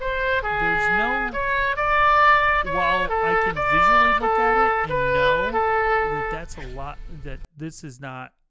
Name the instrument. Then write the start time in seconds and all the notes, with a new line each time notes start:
oboe
0.00 C5
0.43 G#4
1.32 C#5
1.76 D5
2.65 C#5
3.08 A4
3.55 D5
4.21 A4
4.89 B4
5.53 A4